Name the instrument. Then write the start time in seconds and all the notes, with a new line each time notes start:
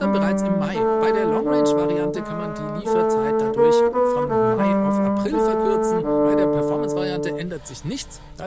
bassoon
0.00 G3
0.73 A3
1.43 D3
2.13 G#3
2.84 A3
3.55 A#3
3.91 B3
4.28 A3
4.56 G3
5.31 A3
6.02 D3